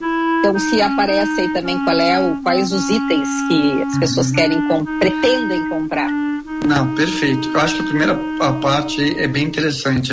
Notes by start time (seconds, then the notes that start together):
0.00 E4
0.53 D#4
0.79 C#4
1.05 D#4
1.61 C#4
2.42 C4
2.68 C#4
4.30 D4
4.82 D#4
5.89 D4
6.44 D#4